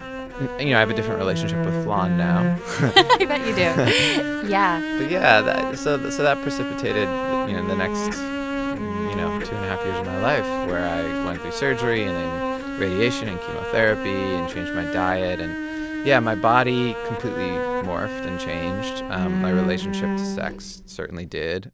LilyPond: \new Staff \with { instrumentName = "cello" } { \time 4/4 \tempo 4 = 94 c'8 b8 a4 e4 f4 | ais4 c'4 d'4 dis'4 | c'4 cis'4.~ cis'16 c'4 gis16~ | gis8. cis'4 gis4 ais4 c'16~ |
c'8. cis'4 ais4 c'4 cis'16~ | cis'8. ais4 c'4 d'4 dis'16~ | dis'2 ais4 b4 | c'2 fis4 g4 | }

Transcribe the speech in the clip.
you know, I have a different relationship with flan now. I bet you do. yeah. But yeah, that, so so that precipitated you know the next you know two and a half years of my life where I went through surgery and then radiation and chemotherapy and changed my diet and yeah, my body completely morphed and changed. Um, my relationship to sex certainly did.